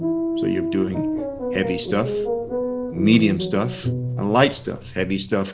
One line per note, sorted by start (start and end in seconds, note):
0.00 0.90 E4
0.94 1.16 D#4
1.17 1.39 C#4
1.39 1.61 B3
1.62 1.84 A#3
1.86 2.03 F#3
2.03 2.25 G#3
2.25 2.47 A#3
2.49 2.94 B3
2.96 3.37 E3
3.37 3.82 F#3
3.84 4.28 B2